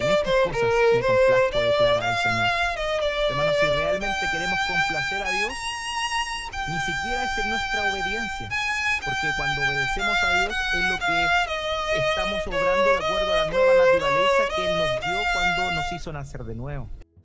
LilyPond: \new Staff \with { instrumentName = "violin" } { \time 4/4 \tempo 4 = 120 d''8 c''8 ais'4 c''4 d''4 | f''4. dis''8 d''2 | g''2~ g''8 gis''8 ais''4~ | ais''4 g''2.~ |
g''4 gis''4 g''2 | f''4 fis''4 f''4 dis''4~ | dis''4 cis''4 dis''4 c''4 | cis''4 dis''4 f''2 | }